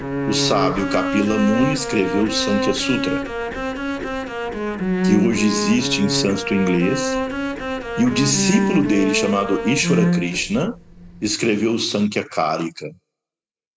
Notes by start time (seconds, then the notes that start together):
0.00 C#3
0.78 C#4
1.26 C4
1.76 A#3
2.27 C4
2.79 C#4
3.26 A#3
3.54 C4
3.76 C#4
4.03 C4
4.27 A#3
4.53 G#3
4.79 F#3
5.34 G#3
5.78 C#3
6.31 A#3
6.80 C4
7.30 C#4
7.59 C4
7.81 A#3
8.08 G#3
8.33 G3
8.84 A3
9.33 A#3
9.82 F3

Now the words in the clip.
o sábio Kapila Muni escreveu o Sankhya Sutra, que hoje existe em sânscrito inglês, e o discípulo dele, chamado Ishvara Krishna, escreveu o Sankhya Karika.